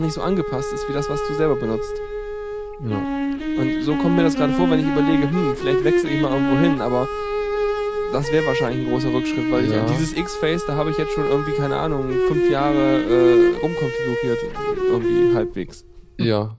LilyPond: \new Staff \with { instrumentName = "viola" } { \time 4/4 \tempo 4 = 124 gis'1~ | gis'2 cis'4 dis'4 | cis'4 c'4 cis'4 gis'8 fis'8 | f'8 dis'8 cis'4 gis'2~ |
gis'4 ais'4 dis'2~ | dis'4 gis'2.~ | gis'4 fis'8 f'8 dis'4 f'4 | ais'2 gis'8 fis'8 f'4 | }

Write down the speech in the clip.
nicht so angepasst ist wie das, was du selber benutzt. Ja. Und so kommt mir das gerade vor, wenn ich überlege, hm, vielleicht wechsle ich mal irgendwo hin, aber das wäre wahrscheinlich ein großer Rückschritt, weil ich Ja. an dieses X-Face, da habe ich jetzt schon irgendwie, keine Ahnung, fünf Jahre äh, rumkonfiguriert, irgendwie halbwegs. Ja,